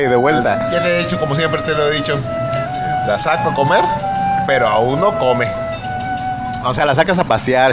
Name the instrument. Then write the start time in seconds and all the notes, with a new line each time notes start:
flute
0.00 F#5
0.48 E5
0.88 D#5
2.22 E5
2.65 F#5
3.13 G#5
3.54 A5
4.01 G5
4.45 F#5
4.89 E5
5.78 F#5